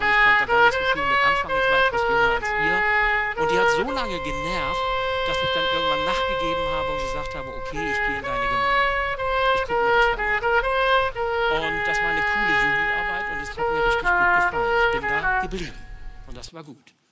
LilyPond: \new Staff \with { instrumentName = "oboe" } { \time 4/4 \tempo 4 = 124 gis'4 ais'8 c''8 cis''4 c''4 | ais'4 gis'2 ais'4 | c''1~ | c''1 |
gis'4 cis''2 c''4 | ais'4 gis'8 ais'8 c''4 ais'4 | gis'1 | ais'4 f'4 ais'4 gis'8 fis'8 | }